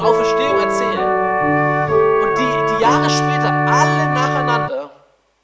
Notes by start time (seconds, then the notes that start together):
0.00 A3 E4 A4 C#5
0.47 G3
0.93 F#3 F#4 D5
1.40 D3
1.87 A3 G4 C#5
2.34 E4
2.81 D3 F#4 D5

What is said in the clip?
Auferstehung erzählen und die, die Jahre später alle nacheinander